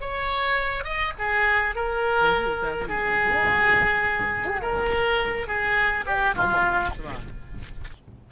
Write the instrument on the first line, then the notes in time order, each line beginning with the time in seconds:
oboe
0.00 C#5
0.84 D#5
1.18 G#4
1.75 A#4
2.88 G#4
4.61 A#4
5.47 G#4
6.06 G4
6.35 F4